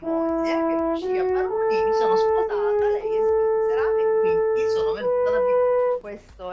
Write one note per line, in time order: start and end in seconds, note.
0.02 1.01 E4
1.01 1.49 F#4
1.49 2.49 A4
2.49 2.99 G#4
3.00 5.00 A4
5.00 6.00 B4